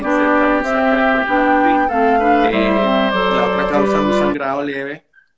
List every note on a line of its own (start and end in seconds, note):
0.00 0.62 B3
0.00 0.64 D4
0.00 1.87 G4
0.00 0.62 D5
0.62 1.24 C4
0.62 1.26 C4
0.62 1.25 E5
1.27 1.89 B3
1.27 1.89 D4
1.27 1.89 G5
1.87 2.51 A3
1.87 2.20 C4
1.87 2.18 A4
1.87 2.51 F5
2.19 2.48 D4
2.19 2.50 B4
2.48 3.13 G3
2.48 2.79 E4
2.48 3.74 C5
2.48 3.10 E5
2.81 3.12 C4
3.10 3.72 F#3
3.10 3.73 A4
3.10 4.34 D5
3.72 4.34 G3
3.72 4.03 G4
3.72 4.34 B4
4.03 4.34 F4